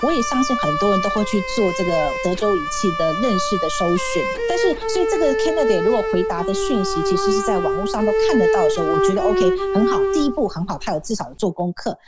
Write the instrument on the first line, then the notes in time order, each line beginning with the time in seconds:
viola
0.00 D5
1.17 C5
2.41 D5
3.96 C5
4.37 A#4
4.80 A4
6.37 G4
7.98 A4
8.75 G4
9.19 F#4
9.57 G4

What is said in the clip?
我也相信很多人都会去做这个德州仪器的认识的搜寻。但是，所以这个 candidate 如果回答的讯息其实是在网络上都看得到的时候，我觉得 OK 很好，第一步很好，他有至少做功课。